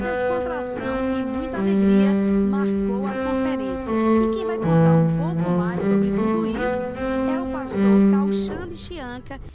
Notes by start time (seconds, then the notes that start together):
0.00 B3
0.78 C4
1.54 G3
3.09 C4
3.86 A3
4.63 E3
5.40 F3
5.80 G3
6.17 A3
6.56 B3
6.94 C4
7.72 G3